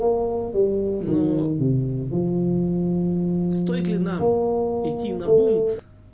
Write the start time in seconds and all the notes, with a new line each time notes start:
0.00 A#3
0.53 G3
1.07 D#3
1.58 C3
2.11 F3
4.19 A#3
5.25 A3